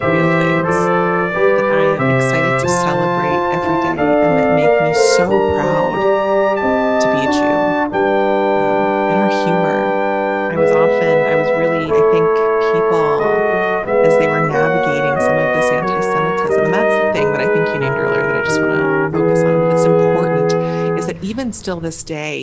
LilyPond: <<
  \new Staff \with { instrumentName = "trumpet" } { \time 4/4 \tempo 4 = 91 e''4 d''2 e''4 | a''2 f''2 | ais''2 a''2 | g''1 |
e''2 cis''2 | dis''4 e''4 fis''4 dis''4 | cis''4 dis''4 b'4 ais'4~ | ais'4 gis'2. | }
  \new Staff \with { instrumentName = "horn" } { \time 4/4 c''2 b'4 c''4~ | c''2 d''4. c''8 | ais'8 c''8 d''4 dis''4 d''4 | b'1~ |
b'2 a'2~ | a'4 b'4 cis''4. b'8 | ais'2 gis'2 | g'4 gis'2. | }
  \new Staff \with { instrumentName = "trombone" } { \time 4/4 g'4 a'4 g'2 | f'2 a'4 ais'4 | d'4 g'2 fis'4 | d'1 |
b2 e'2 | fis'4 b4 fis'2~ | fis'4 dis'2 e'4 | dis'8 cis'8 b2. | }
  \new Staff \with { instrumentName = "tuba" } { \time 4/4 e4 f4 g4 c4 | f4 f'8 e'8 d'8 c'8 ais8 a8 | g8 fis8 g4 c'4 d'4 | g1 |
gis2 a2 | gis8 fis8 gis4 ais4 b4 | fis4 g4 gis4 cis4 | dis4 e2. | }
>>